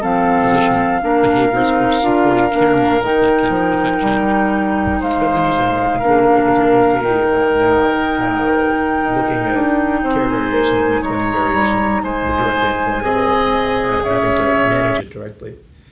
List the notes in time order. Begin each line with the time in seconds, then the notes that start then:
0.00 F3 C4 A4 F5
1.01 A#3 D4 A#4
1.50 C4 D#4
2.01 D4 F4
2.49 A#3 D4
3.01 D#3 D#4 G5
3.48 F3
4.01 G3
5.00 G#3 C5 F5
5.99 A#3 D4 A#4
7.01 D#3 D#4 G5
9.03 D#4
9.53 D4
10.03 C4 C5
10.28 G#5
10.50 A#3
11.01 G#3 C#5 A#5
11.53 G3
12.03 G#3 C5 G#5
13.01 C4 G#4 D#5
14.03 C#4 C#5 E5